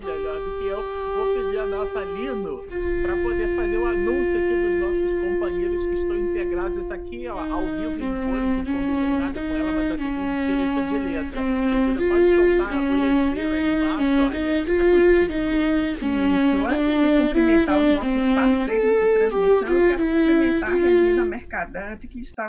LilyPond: \new Staff \with { instrumentName = "viola" } { \time 4/4 \tempo 4 = 90 g'1 | f'1~ | f'2. dis'4 | c'4 cis'4 dis'4 cis'4~ |
cis'4 c'4 f'4 cis'4 | dis'4 cis'8 dis'8 f'4 dis'4 | cis'4 d'4 e'8 d'8 c'4 | a'4 g'8 f'8 e'4 f'4 | }